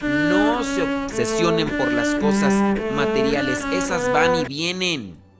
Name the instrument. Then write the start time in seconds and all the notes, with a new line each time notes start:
cello
0.01 D4
0.54 C#4
1.11 A3
1.69 D4
2.20 G3
2.78 A3
3.34 D4
3.61 C#4
3.88 B3